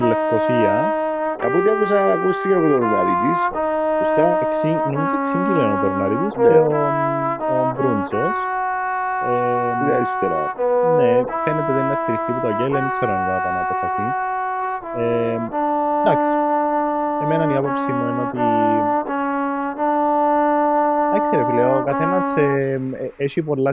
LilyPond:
\new Staff \with { instrumentName = "trombone" } { \time 4/4 \tempo 4 = 85 dis'2 g'2 | f'4 dis'2 cis'4~ | cis'4 ais8 e'4 dis'8 cis'8 fis'8~ | fis'2. b4 |
e'2 fis'2~ | fis'4 e'4 d'2~ | d'4 cis'4 d'4 cis'4 | d'2. cis'4 | }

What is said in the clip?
Λευκοσία. Από ό,τι άκουσα, ακούστηκε από τον Ροναρίτη. Σωστά; Εξή, νομίζω εξήγηλε ο Τορναρίδης Ναι. και ο, μ, ο Μπρούντζος. Ε, Που είναι αριστερά. Ναι, φαίνεται ότι είναι ένα στηριχτή που το Αγγέλ, δεν ξέρω αν έλαβαν απόφαση. Ε, εντάξει. Εμένα η άποψή μου είναι ότι Εντάξει ρε φίλε, ο καθένας ε, ε, έχει πολλά